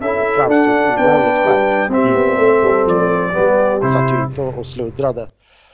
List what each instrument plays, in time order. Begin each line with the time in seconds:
0.00 tuba C#4, trombone E4, horn A4, trumpet E5
0.47 tuba D4, trombone D4, trumpet F#5
0.95 tuba B3, horn B4, trumpet G5
1.44 tuba G3
1.88 tuba C4, trombone C4, horn G4, trumpet E5
2.13 tuba B3
2.37 tuba A3, horn A4
2.62 tuba G3
2.85 tuba F3, trumpet D5
3.31 tuba G3, trombone B3, horn G4
3.81 tuba C3, trombone E4, trumpet C5